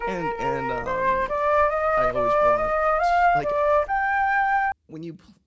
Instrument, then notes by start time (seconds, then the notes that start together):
flute
0.00 A#4
0.85 C5
1.28 D5
1.69 D#5
2.14 D5
2.57 D#5
2.99 F5
3.42 D5
3.87 G5